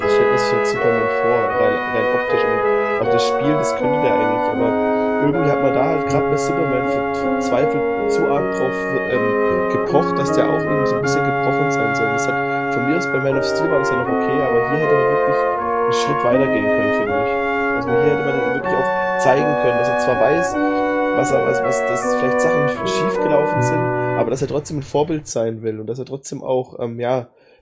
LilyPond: <<
  \new Staff \with { instrumentName = "trumpet" } { \time 4/4 \tempo 4 = 79 e''2 dis''4. e''8 | fis''2. f''4~ | f''2. dis''4~ | dis''4 cis''8 dis''4 f''4.~ |
f''4. ais'4 dis''4.~ | dis''8 cis''4 dis''4 f''4 fis''8~ | fis''8 a''4 gis''4. fis''4~ | fis''8 e''8 d''4 cis''8 b'4. | }
  \new Staff \with { instrumentName = "horn" } { \time 4/4 b'4 cis''4 b'2 | cis''4 b'4 gis'2~ | gis'2 ais'2 | gis'1~ |
gis'4. g'4 a'8 ais'8 c''8~ | c''8 ais'4 gis'2 ais'8 | b'8 cis''4 d''4 cis''8 b'4 | cis''4 b'4 ais'4 fis'4 | }
  \new Staff \with { instrumentName = "trombone" } { \time 4/4 gis'4 fis'2 gis'4 | fis'8 e'8 d'4 dis'4 cis'4~ | cis'1 | c'4 cis'4 c'8 cis'4.~ |
cis'4. dis'8 f'8 fis'4 f'8~ | f'4. dis'4 cis'4.~ | cis'8 fis'2.~ fis'8~ | fis'2 e'8 d'4. | }
  \new Staff \with { instrumentName = "tuba" } { \time 4/4 gis4 ais4 b4 ais8 gis8 | ais4 b4 c'4 cis'4 | cis4 cis'8 c'8 ais8 gis8 fis4 | gis8 fis8 f8 dis8 gis8 cis4.~ |
cis4. cis'4 c'8 ais8 a8~ | a8 ais4 c'4 cis'4 ais8~ | ais8 fis4 b4 cis'8 d'4 | ais4 b4 fis4 b,4 | }
>>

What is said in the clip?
So stellt man sich halt Superman vor, rein, rein optisch. Und auch das Spiel, das könnte der eigentlich, aber irgendwie hat man da halt gerade bei Superman verzweifelt zu arg drauf ähm, gepocht, dass der auch irgendwie so ein bisschen gebrochen sein soll. Das hat von mir aus bei Man of Steel war das ja noch okay, aber hier hätte man wirklich einen Schritt weiter gehen können, finde ich. Also hier hätte man wirklich auch zeigen können, dass er zwar weiß, was er, was, was, dass vielleicht Sachen schief gelaufen sind, aber dass er trotzdem ein Vorbild sein will und dass er trotzdem auch, ähm, ja,